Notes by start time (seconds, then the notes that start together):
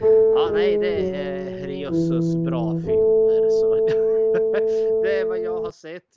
0.00 A3
0.48 G#3
0.94 F#3
1.88 E3
2.86 A3